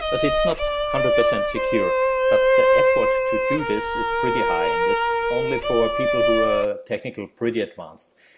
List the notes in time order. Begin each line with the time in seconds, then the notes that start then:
0.00 D#5
0.58 D5
1.55 C5
3.58 A#4
5.62 D5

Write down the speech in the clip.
But it's not 100% secure. But the effort to do this is pretty high, and it's only for people who are technical pretty advanced.